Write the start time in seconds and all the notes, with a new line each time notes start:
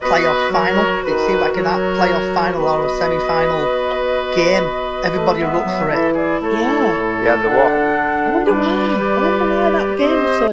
0.00 B3 F#4 B4 D#5
0.49 F#3 A#4 C#5
1.02 D#3 B4
1.53 F#3 A#4 C#5
2.54 B3 B4 D#5
5.14 A3
5.36 G#3 B3 E5
5.64 F#3
5.87 E3 E4 A4
6.13 G#4 D5
6.40 A3 A4 C#5
6.94 A2
7.43 D3 D4 F#5
8.44 G3 B4 D5
8.96 G4
9.97 C4 C5 D#5